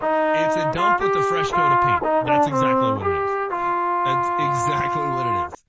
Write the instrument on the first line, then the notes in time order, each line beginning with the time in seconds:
trombone
0.01 D#4
0.77 F4
1.00 G4
1.52 F4
2.03 D#4
2.25 D4
2.50 C4
3.01 G4
3.50 F4